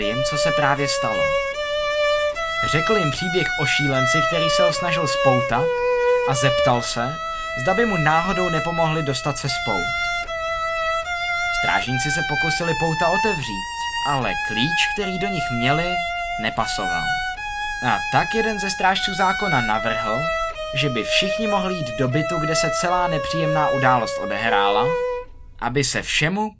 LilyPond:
\new Staff \with { instrumentName = "violin" } { \time 4/4 \tempo 4 = 76 d''4 cis''4 d''4 e''4 | fis''4 e''8 d''8 cis''4 b'4 | d''8 e''2.~ e''8 | f''4 e''4 f''4 g''4 |
a''4 ais''4 gis''4 f''4~ | f''4 fis''4 gis''2 | fis''4 e''4 dis''2 | e''4 cis''2 b'4 | }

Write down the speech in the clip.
jim, co se právě stalo. Řekl jim příběh o šílenci, který se ho snažil spoutat a zeptal se, zda by mu náhodou nepomohli dostat se spout. Strážníci se pokusili pouta otevřít, ale klíč, který do nich měli, nepasoval. A tak jeden ze strážců zákona navrhl, že by všichni mohli jít do bytu, kde se celá nepříjemná událost odehrála, aby se všemu